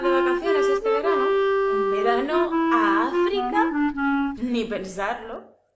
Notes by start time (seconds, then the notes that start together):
0.00 F4
0.42 G4
0.81 A4
1.02 G4
2.29 F4
2.48 E4
3.09 F4
3.32 B3
3.51 E4
3.70 D4
3.92 C#4